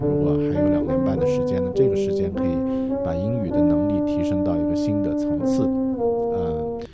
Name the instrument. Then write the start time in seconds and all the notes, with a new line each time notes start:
tuba
0.00 D3
0.54 D4
0.87 C4
1.16 B3
1.73 G3
2.34 C4
2.89 C#4
3.50 D4
5.40 C4
5.98 A#3